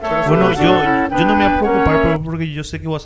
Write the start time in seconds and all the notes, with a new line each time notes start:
0.00 A3 A4 C#5 E5
0.27 G4 B4
0.53 D4 F#4 A4 F#5
0.81 C#4 E4
1.09 B3 D4 B4 G5
1.62 A#3 C#4 C#5 F#5
1.92 E5